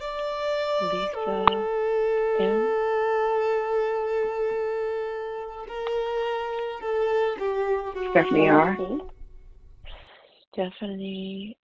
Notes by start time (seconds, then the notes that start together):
0.00 D5
1.13 A4
5.68 A#4
6.80 A4
7.39 G4
7.94 F#4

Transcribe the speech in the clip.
Lisa N. Stephanie R. Stephanie